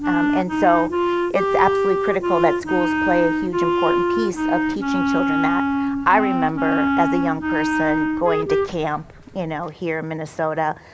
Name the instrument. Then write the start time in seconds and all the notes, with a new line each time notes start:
clarinet
0.00 D4
0.46 D#4
0.88 F4
1.32 G4
2.19 F4
2.63 D#4
3.49 F4
4.32 D#4
4.78 C#4
6.08 C4
6.53 C#4
7.38 D#4
8.22 G#4
8.45 G4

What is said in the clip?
Um, and so it's absolutely critical that schools play a huge important piece of teaching children that. I remember as a young person going to camp, you know, here in Minnesota.